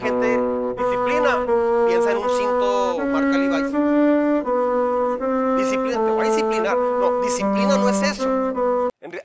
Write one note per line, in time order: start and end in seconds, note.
0.00 0.73 B2
0.76 1.46 B3
1.46 2.20 A#3
2.20 2.95 B3
2.96 3.70 C#4
3.71 4.44 D4
4.44 5.18 B3
5.19 5.92 C4
5.92 6.66 A3
6.67 7.38 B3
7.38 8.12 G3
8.18 8.53 C4
8.53 8.90 B3